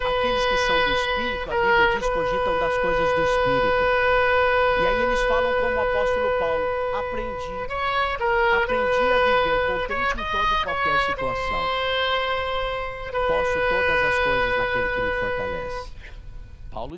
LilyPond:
\new Staff \with { instrumentName = "oboe" } { \time 4/4 \tempo 4 = 121 b'2. ais'4 | b'1~ | b'1~ | b'2.~ b'8 cis''8~ |
cis''8 ais'4 b'2~ b'8 | cis''8 dis''4 cis''4 c''4.~ | c''2~ c''8 b'4.~ | b'1 | }